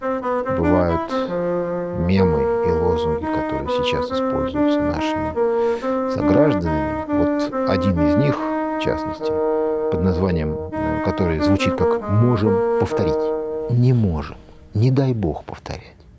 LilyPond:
\new Staff \with { instrumentName = "bassoon" } { \time 4/4 \tempo 4 = 140 c'8 b8 c'8 d'8 e'8 c'8 f4~ | f4 ais2~ ais8 dis'8~ | dis'8 b4 c'4 d'4 dis'8~ | dis'8 ais4 c'4 d'4 dis'8~ |
dis'8 d'4 c'4 d'4 dis'8~ | dis'4. dis2~ dis8~ | dis4 dis'4. d'8 c'8 ais8 | gis4 ais4 dis2 | }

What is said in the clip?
бывают мемы и лозунги, которые сейчас используются нашими согражданами. Вот один из них, в частности, под названием, э, который звучит как «можем повторить». Не можем. Не дай бог повторять.